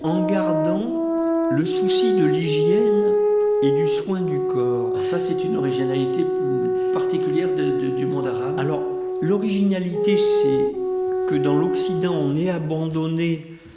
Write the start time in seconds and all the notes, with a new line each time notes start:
0.00 D#4
0.83 E4
1.61 F#4
2.42 G#4
4.05 F#4
9.91 G#4
10.72 F#4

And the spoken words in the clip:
En gardant le souci de l'hygiène et du soin du corps. ça, c'est une originalité particulière du monde arabe? Alors, l'originalité, c'est que dans l'Occident, on ait abandonné